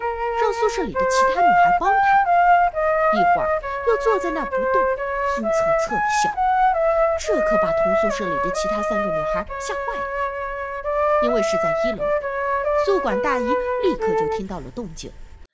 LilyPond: \new Staff \with { instrumentName = "flute" } { \time 4/4 \tempo 4 = 133 ais'2 c''4 f''4 | g''4 f''4 dis''4 f''8 dis''8 | cis''2 c''4 cis''4 | e''4 gis''4 fis''4 e''4 |
dis''4 e''4 cis''4 dis''4~ | dis''4 cis''2. | d''4 e''4. d''8 cis''4 | d''8 cis''8 b'2 a'4 | }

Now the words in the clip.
让宿舍里的其他女孩帮他；一会儿又坐在那不动，阴恻恻的笑。这可把同宿舍里的其他三个女孩吓坏了，因为是在一楼，宿管大姨立刻就听到了动静，